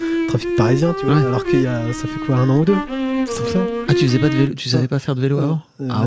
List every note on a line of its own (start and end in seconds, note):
0.00 0.41 E4
0.42 0.82 F4
0.83 1.44 G4
1.44 1.63 F4
1.63 2.65 D#4
2.67 2.87 D4
2.87 3.26 C4
3.26 3.87 A#3
3.87 4.07 F4
4.09 4.47 D#4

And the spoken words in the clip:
trafic parisien, tu vois, Ouais. alors qu'il y a, ça fait quoi, un an ou deux, tout simplement. Ah, tu faisais pas de vélo, tu savais pas faire de vélo avant Euh, Ah